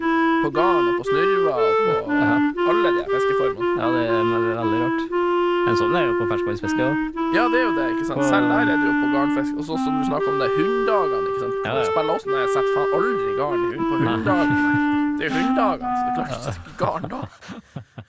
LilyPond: \new Staff \with { instrumentName = "clarinet" } { \time 4/4 \tempo 4 = 118 e'4 f'4 g'4 a'4 | d'4 f'4 g'4 f'8 e'8 | f'4 e'4 f'2~ | f'4 dis'4 e'2 |
d'2. c'4 | g'2. a'4 | g'2~ g'8 f'8 e'4 | d'2 c'4 b4 | }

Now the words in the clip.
På garn og på snurver og på Ja. alle de her fiskeformene. Ja, det er veldig rart. Men sånn er jo på ferskvannsfiske òg. Ja, det er jo det, ikke sant. På- Selv der er det jo på garnfisk. Og sånn som du snakker om det, hunddagene, ikke sant. Ja, ja. Spiller også når jeg setter faen aldri garn i hund på hunddagene. Det er jo hunddagene, så det er klart du setter ikke garn da.